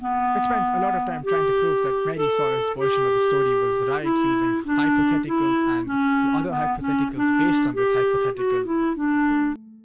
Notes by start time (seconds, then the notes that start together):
0.00 B3
1.23 G4
2.15 A4
2.77 G4
4.01 E4
4.64 D4
5.25 E4
5.85 C#4
6.47 B3
6.79 C#4
7.15 D4
7.73 G4
8.34 F#4
8.64 E4
8.95 D4